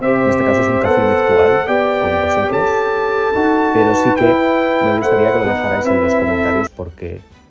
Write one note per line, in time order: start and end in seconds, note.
0.00 0.83 C4
0.00 0.84 G4
0.00 1.67 C5
0.00 0.84 E5
0.84 1.27 B3
0.84 1.66 A4
0.84 1.67 F#5
1.28 1.67 A3
1.66 2.50 B3
1.66 3.33 G4
1.66 2.49 D5
1.66 2.50 G5
2.49 3.33 C#4
2.49 3.74 A4
2.49 4.16 A5
3.35 4.18 D#4
3.35 4.18 F#4
3.76 5.01 B4
4.16 5.43 E4
4.16 5.02 E4
4.16 4.99 G5
5.01 5.44 A3
5.01 5.43 C5
5.01 5.85 F#5
5.44 5.84 B3
5.44 5.84 D#4
5.44 6.27 B4
5.84 6.67 C4
5.84 6.67 E4
5.84 6.67 E5
6.27 6.67 A4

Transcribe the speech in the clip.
En este caso es un café virtual con vosotros. Pero sí que me gustaría que lo dejarais en los comentarios porque